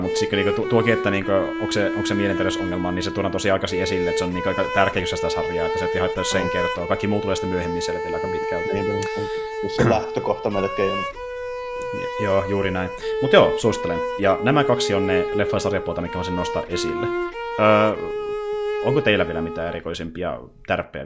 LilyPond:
\new Staff \with { instrumentName = "violin" } { \time 4/4 \tempo 4 = 97 a'8 gis'8 fis'4 e'2~ | e'2 a'4 b'4 | a'2 b'4 a'4~ | a'1~ |
a'4 cis''4 b'2~ | b'4 a'4 b'4 gis'4~ | gis'2 ais'4 f'4 | ais'4 gis'2. | }